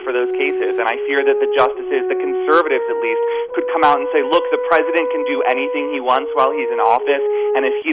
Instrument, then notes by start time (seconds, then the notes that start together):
horn
0.00 F#4
0.88 G#4
1.74 F#4
2.60 A#4
3.48 B4
6.12 A#4
6.97 G#4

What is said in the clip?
for those cases. And I fear that the justices, the conservatives at least, could come out and say, look, the president can do anything he wants while he's in office, and if he